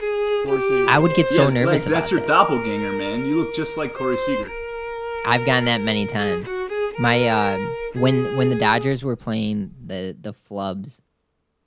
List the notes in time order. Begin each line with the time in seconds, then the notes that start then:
0.00 G#4
0.48 G4
0.98 C5
1.49 A#4
3.95 C5
4.46 A#4
6.17 G#4
6.46 F#4
6.69 G#4
6.93 A#4
7.95 G#4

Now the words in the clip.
Corey Seager. I would get so yeah, nervous Lex, about that's your that. doppelganger, man. You look just like Corey Seager. I've gotten that many times. My uh, when when the Dodgers were playing the the Flubs,